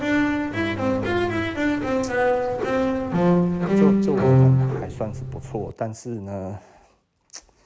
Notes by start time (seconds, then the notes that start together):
0.00 D4
0.53 E4
0.76 C4
1.05 F4
1.29 E4
1.55 D4
1.83 C4
2.08 B3
2.63 C4
3.12 F3
3.67 G3
4.19 C3